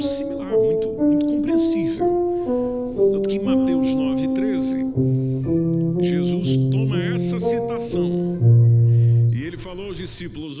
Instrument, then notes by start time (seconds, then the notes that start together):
tuba
0.00 C#4
0.50 A3
0.98 D4
1.47 E4
2.00 F4
2.46 B3
2.96 G3
3.45 C4
4.95 C3
5.45 E3
5.94 F3
6.43 C3
6.92 F3
7.41 A#3
7.92 F3
8.39 A#2